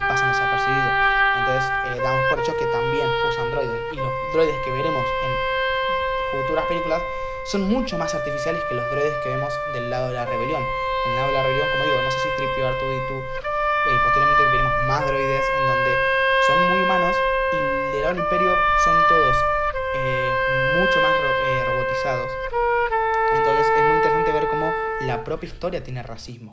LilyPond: \new Staff \with { instrumentName = "oboe" } { \time 4/4 \tempo 4 = 76 g'2~ g'8 c''8 ais'4~ | ais'4 c''2.~ | c''2 d''2~ | d''4 c''2.~ |
c''4 d''2 c''4~ | c''2. d''4~ | d''4 c''2.~ | c''8 ais'8 a'2. | }